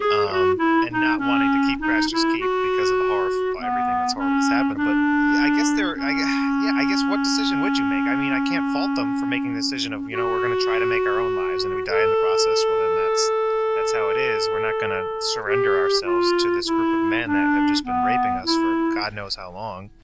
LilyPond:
\new Staff \with { instrumentName = "clarinet" } { \time 4/4 \tempo 4 = 101 gis'8 fis'8 e'8 dis'8 cis'4 dis'8 e'8 | fis'2 b4 cis'4 | d'2 cis'2~ | cis'1~ |
cis'4 fis'2. | a'1~ | a'2 g'4 f'4 | e'4 d'4 b4 e'4 | }